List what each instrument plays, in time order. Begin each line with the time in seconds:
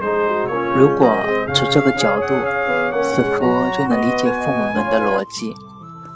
0.00 tuba G#3, trombone D#4, horn G#4, trumpet C5
0.27 horn F#4
0.46 tuba A#3, trombone C#4, horn F4, trumpet C#5
0.73 tuba G#3
0.97 tuba F#3, horn A#4, trumpet D#5
1.22 tuba G#3, trombone C4, horn G#4
1.47 tuba C#3, trombone C#4, trumpet F5
1.94 tuba C#4, trombone G#4, horn C#5
2.21 trumpet F#5
2.45 trumpet F5
2.67 tuba B3
2.92 tuba A#3, trombone C#4, trumpet F#5
3.17 tuba G#3
3.39 tuba F#3, trombone F#4, trumpet A#5
3.88 tuba B3, horn B4, trumpet D#5
4.24 trumpet G#5
4.37 horn D#5
4.74 tuba C#4, trombone F4, horn C#5
4.98 horn B4